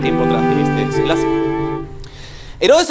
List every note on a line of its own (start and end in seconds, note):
0.00 0.48 E3
0.00 0.91 B3
0.00 0.91 G4
0.00 1.85 G4
0.48 0.92 D3
0.91 1.83 C#3
0.91 1.85 E4
0.91 1.82 A4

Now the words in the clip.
tiempo atrás de este desenlace. Herodes